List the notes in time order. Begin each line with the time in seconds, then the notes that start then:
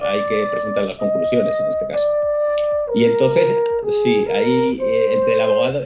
0.00 D5
0.98 D#5
1.93 D5
2.87 A#4
3.83 G#4
4.25 A#4
4.78 C5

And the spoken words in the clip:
hay que presentar las conclusiones en este caso. Y entonces, sí, ahí eh, entre el abogado,